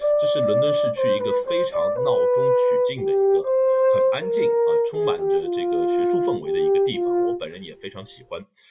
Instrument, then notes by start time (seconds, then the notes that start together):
horn
0.00 D5
0.96 C5
1.19 B4
1.46 C5
1.72 D5
1.96 B4
2.97 G4
3.43 C5
4.18 A#4
4.92 G#4
5.18 G4
5.42 F4
6.43 G4
6.92 F4